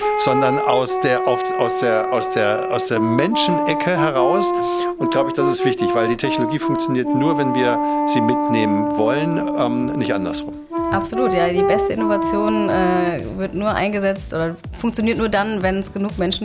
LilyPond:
\new Staff \with { instrumentName = "saxophone" } { \time 4/4 \tempo 4 = 146 gis'2 fis'2~ | fis'2. e'4 | d'4. e'8 f'2 | e'4 f'8 fis'8 f'4 dis'4 |
e'4 d'2.~ | d'1~ | d'2 e'4 fis'4 | g'4 e'2. | }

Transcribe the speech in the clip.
sondern aus der, auf, aus der, aus der, aus der Menschenecke heraus. Und glaube ich, das ist wichtig, weil die Technologie funktioniert nur, wenn wir sie mitnehmen wollen, ähm, nicht andersrum. Absolut, ja. Die beste Innovation äh, wird nur eingesetzt oder funktioniert nur dann, wenn es genug Menschen